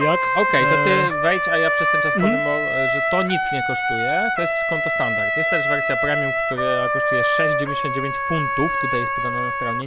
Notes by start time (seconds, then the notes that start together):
0.00 C5
1.10 D5
2.19 E5
3.28 F#5
4.36 E5
6.56 D5
7.66 C#5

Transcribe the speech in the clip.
jak. Okej, to ty E, wejdź, a ja przez ten czas Mhm. powiem, o, że to nic nie kosztuje. To jest konto standard. Jest też wersja premium, która kosztuje 6,99 funtów. Tutaj jest podana na stronie.